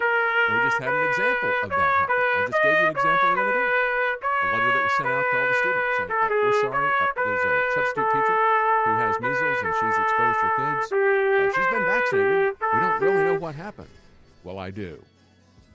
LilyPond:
\new Staff \with { instrumentName = "trumpet" } { \time 4/4 \tempo 4 = 143 ais'2 b'2 | cis''4 b'4 dis''4 cis''4 | b'2 cis''2 | b'2~ b'8 a'8 gis'4 |
cis''4 b'2 a'4~ | a'2 b'4 a'4~ | a'2 g'4. c''8 | b'4 g'4 a'4 g'4 | }